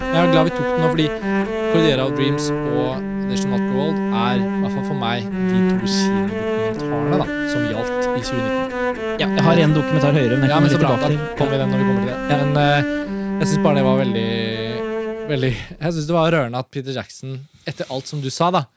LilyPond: \new Staff \with { instrumentName = "cello" } { \time 4/4 \tempo 4 = 124 c'4 b4 a8 g8 a4 | d2 g2~ | g2. fis4 | g4 a4 d4 d'4 |
b4 c'4 b8 a8 g4 | c'4 d'4. c'8 ais8 a8 | g4 c'4 d'4 g4~ | g2 a2 | }